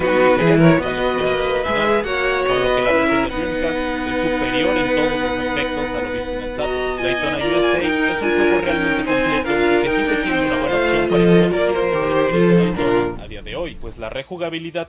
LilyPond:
<<
  \new Staff \with { instrumentName = "violin" } { \time 4/4 \tempo 4 = 146 b'4. cis''8 dis''2 | e''4 fis''4 dis''4 e''4 | fis''1~ | fis''1 |
ais''4 gis''4 ais''8 gis''8 g''4 | gis''4 g''4 gis''4 f''4 | g''2 f''4 dis''4 | d''8 c''2~ c''8 ais'4 | }
  \new Staff \with { instrumentName = "violin" } { \time 4/4 fis'4 gis'8 ais'8 b'2~ | b'4 cis''4. b'4 ais'8 | b'1~ | b'1 |
dis''2 d''4 ais'4~ | ais'2 c''4 ais'4~ | ais'4 c''2 a'4 | ais'2 a'4 f'4 | }
  \new Staff \with { instrumentName = "viola" } { \time 4/4 dis'4 e'4 fis'2 | gis'4 fis'2 e'4 | dis'1~ | dis'1 |
fis'4 f'8 dis'8 f'4 dis'4 | f'4 dis'2 f'4 | dis'2 f'2~ | f'4 g'4 f'8 dis'8 d'4 | }
  \new Staff \with { instrumentName = "cello" } { \time 4/4 b4 e4 b4 ais4 | gis4 ais4 b4 cis'4 | b1~ | b1~ |
b2 ais4 dis'4 | d'4 cis'4 c'4 d'4 | dis'8 d'8 c'8 ais8 a4 f4 | ais4 dis4 f4 ais,4 | }
>>